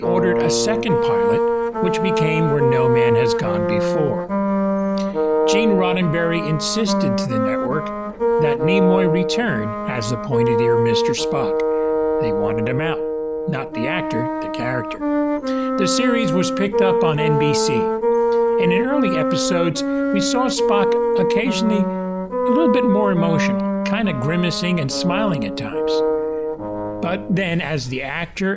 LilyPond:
\new Staff \with { instrumentName = "bassoon" } { \time 4/4 \tempo 4 = 70 ais,4 ais4 a4 ais4 | f4 g4 dis4 gis4 | g8 c'8 gis8 ais8 dis4 gis4 | ais4 dis2. |
dis'4. d'8 c'4. ais8 | a4 ais4 c'4 cis'4 | ais4 fis4 b4 g4 | gis4 cis4 dis4 gis,4 | }